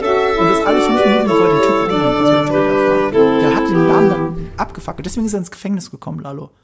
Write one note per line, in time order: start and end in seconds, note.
0.00 0.62 C#4
0.00 0.34 F#4
0.00 0.93 A4
0.00 0.65 E5
0.34 0.65 E4
0.65 0.96 D4
0.65 1.26 F#4
0.65 1.26 D5
0.94 1.27 G3
0.94 1.25 B4
1.25 1.58 A3
1.25 1.88 E4
1.25 2.49 A4
1.25 1.88 C#5
1.58 1.88 G3
1.88 2.17 F#3
1.88 3.13 D4
1.88 2.50 D5
2.17 2.48 D3
2.48 3.10 G3
2.48 3.11 G4
2.48 3.11 B4
3.11 3.72 A3
3.11 3.71 C4
3.11 4.34 E4
3.11 3.72 A4
3.71 4.34 E3
3.71 4.33 B3
3.71 4.34 G4